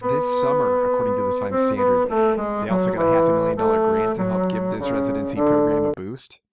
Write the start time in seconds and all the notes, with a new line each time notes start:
0.01 B3
1.50 C4
1.76 B3
2.10 A3
2.36 G#3
2.69 F#3
2.95 E3
3.56 A3
4.17 F#3
4.78 C#3
5.34 D3